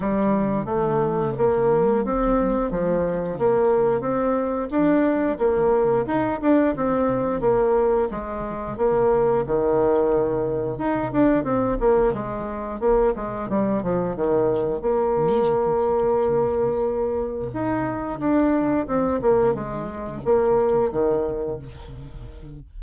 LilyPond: \new Staff \with { instrumentName = "bassoon" } { \time 4/4 \tempo 4 = 89 g4 a4 ais4 c'4 | f4 ais4 c'4 d'4 | ais4 dis'8 d'8 c'4 ais4 | gis4 ais4 dis2 |
dis'8 d'8 c'8 ais8 gis4 ais8 gis8 | g8 f8 dis4 ais2~ | ais2 dis'4 d'4 | c'8 ais8 gis4 ais4 dis4 | }